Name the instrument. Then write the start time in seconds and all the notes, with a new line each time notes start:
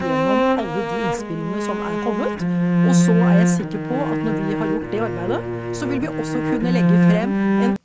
cello
0.00 C4
0.59 A#3
1.17 G#3
2.39 F3
3.61 D#3
4.82 A#2
6.01 D#3
6.61 F3
7.20 G3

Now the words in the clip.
gjennom alle de innspillene som er kommet. Og så er jeg sikker på at når vi har gjort det arbeidet, så vil vi også kunne legge frem en